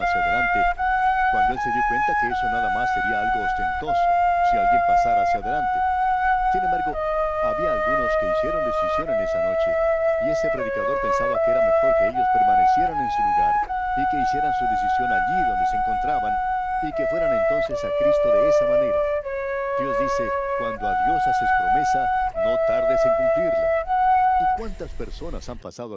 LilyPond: \new Staff \with { instrumentName = "flute" } { \time 4/4 \tempo 4 = 78 f''4 fis''4 gis''4 fis''4~ | fis''4 f''2 fis''4~ | fis''4 dis''2~ dis''8. e''16~ | e''4.~ e''16 cis''4 e''4 fis''16~ |
fis''8. gis''4 fis''2~ fis''16~ | fis''2 e''4 d''4~ | d''4 cis''2 fis''4~ | fis''4 e''2 fis''4 | }